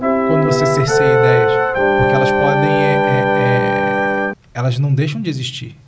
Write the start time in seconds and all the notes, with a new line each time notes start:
0.00 C4 E4 G4 E5
0.42 B3
0.86 A3 A4 C5 F#5
1.74 G3 D4 G5
2.62 B4